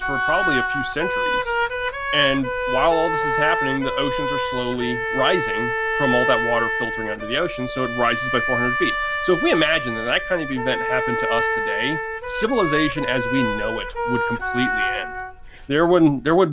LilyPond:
\new Staff \with { instrumentName = "oboe" } { \time 4/4 \tempo 4 = 125 fis'2 b'4 ais'8 b'8 | cis''4 b'4 a'2 | b'2 a'2~ | a'2. d''4~ |
d''1~ | d''2 a'2~ | a'4. b'8 cis''4 b'4~ | b'4 ais'4 fis'2 | }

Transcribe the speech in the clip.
for probably a few centuries. And while all this is happening, the oceans are slowly rising from all that water filtering onto the ocean. So it rises by 400 feet. So if we imagine that that kind of event happened to us today, civilization as we know it would completely end. There wouldn't there would